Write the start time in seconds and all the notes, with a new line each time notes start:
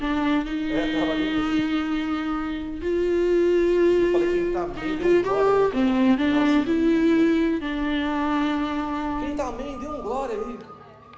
0.00 D4
0.45 D#4
2.81 F4
4.76 D#4
5.01 F4
5.24 G4
5.73 C4
6.17 D4
6.66 E4
7.60 D4